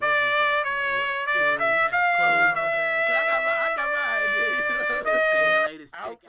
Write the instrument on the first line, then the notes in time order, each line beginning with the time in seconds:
trumpet
0.01 D5
0.63 C#5
1.26 D5
1.59 E5
1.91 F5
2.55 E5
3.77 D5
5.04 D#5